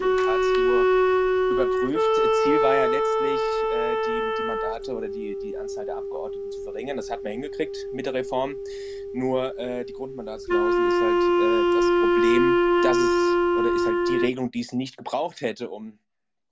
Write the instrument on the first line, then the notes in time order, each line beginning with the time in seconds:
clarinet
0.00 F#4
1.93 A4
4.77 G4
10.47 F4